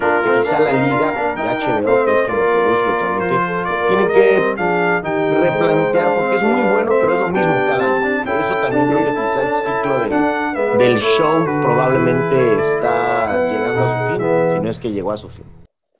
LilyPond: <<
  \new Staff \with { instrumentName = "trumpet" } { \time 4/4 \tempo 4 = 131 ais'4 f''2 g''4 | f''8 dis''8 d''2 c''4 | d''4 dis''4 f''4 g''4~ | g''4 f''2 e''8 f''8 |
g''4 a''4 g''4 a''4~ | a''4. g''8 fis''4 e''8 d''8 | cis''4 b'2 cis''8 d''8 | e''4 fis''2 e''4 | }
  \new Staff \with { instrumentName = "horn" } { \time 4/4 f'4 ais'2. | c''4 ais'2~ ais'8 a'8 | ais'2 gis'4 g'4 | c''2 b'4 c''4 |
g'2 a'2~ | a'2. b'4 | a'2 gis'4 a'4 | b'8 cis''8 b'8 a'4 gis'4. | }
  \new Staff \with { instrumentName = "trombone" } { \time 4/4 d'8 c'8 d'8 dis'8 f'8 d'8 dis'8 d'8 | c'4 f'2.~ | f'4 ais8 c'8 d'4 dis'4~ | dis'4 d'8 c'8 d'4 c'4 |
d'4 c'8 d'8 e'4 d'4 | e'8 d'8 e'4 d'4 b4 | e'4 fis'4 e'2~ | e'2 dis'4 b4 | }
  \new Staff \with { instrumentName = "tuba" } { \time 4/4 ais8 a8 ais8 c'8 d'8 ais8 dis'4 | a4 ais2 f4 | ais8 gis8 g4 f4 dis4 | gis2 g4 a4 |
b4 c'4 cis'4 d'4 | cis'2 d'4 gis4 | a4 d4 e4 a4~ | a4 b4 b,4 e4 | }
>>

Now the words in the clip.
que quizá la liga y HBO, que es quien lo produce y lo transmite, tienen que replantear, porque es muy bueno, pero es lo mismo cada año. Eso también creo que quizá el ciclo del, del show probablemente está llegando a su fin, si no es que llegó a su fin.